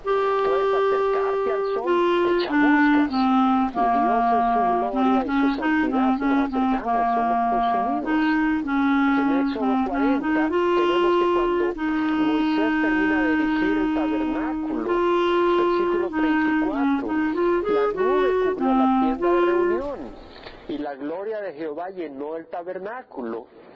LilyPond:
\new Staff \with { instrumentName = "clarinet" } { \time 4/4 \tempo 4 = 97 g'2. f'4 | d'4 c'4 ais2 | c'8 cis'8 dis'8 c'8 cis'8 c'8 ais4~ | ais4 dis'4 cis'4. c'8 |
cis'8 dis'8 f'2 dis'4~ | dis'1 | f'2 dis'4 cis'8 dis'8 | f'8 gis'8 fis'4 c'4 f'4 | }